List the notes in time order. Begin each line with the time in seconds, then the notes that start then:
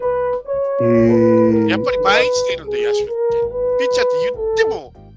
0.00 B4
0.45 C#5
1.09 B4
1.51 A#4
1.73 B4
2.64 G#4
3.07 A#4
3.50 B4
4.35 A4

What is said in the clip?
り。へーやっぱり毎日出るんで、野手って。ピッチャーって言っても